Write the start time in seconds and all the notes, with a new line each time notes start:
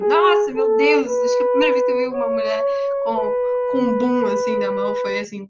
0.00 G#4
0.54 A4
1.05 B4
2.11 C#5
3.14 B4